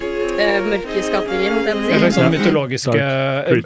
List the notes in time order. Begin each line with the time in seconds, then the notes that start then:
0.00 C#4 F4 G#4 C#5
0.21 C4
0.43 A#3 A#4
0.83 C4 D#4 G#4 D#5
1.24 A#3 C#4 F5
1.67 G#3 C4 D#5
2.10 C#4 F5
2.30 C4 D#4 F#5